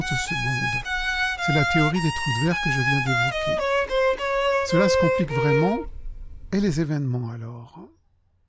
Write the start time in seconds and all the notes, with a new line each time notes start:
0.00 F#5
0.26 G#5
0.85 F#5
1.37 F5
1.94 A#5
2.50 G#5
3.06 F5
3.31 D#5
3.59 C#5
3.89 C5
4.18 C#5
4.68 C5
5.29 A#4